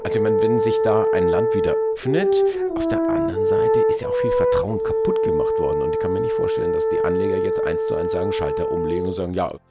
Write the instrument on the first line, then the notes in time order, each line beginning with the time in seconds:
horn
0.00 A4
2.03 G4
2.52 F#4
2.69 E4
3.33 A4
4.01 B4
4.68 A4